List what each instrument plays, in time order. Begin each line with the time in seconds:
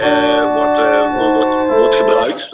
0.00 tuba D4, trombone F#4, horn D5, trumpet A5
1.12 tuba D#4, horn C5
1.68 tuba A3, trombone E4